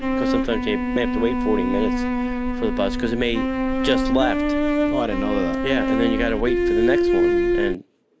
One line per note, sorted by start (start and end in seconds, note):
0.00 0.44 C4
0.48 3.32 B3
3.32 4.19 C4
4.19 5.07 D4
5.09 6.41 C4
6.45 7.74 F4